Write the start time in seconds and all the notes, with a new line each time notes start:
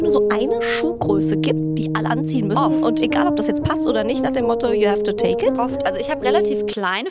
0.00 G#3
0.46 A#3
1.01 D#3
2.56 D#4
3.09 D4
3.62 D#4
3.87 C#4
4.13 C4
4.40 A#3
4.65 G#3
5.17 A#3
5.44 C4
5.71 C#4
6.21 G#3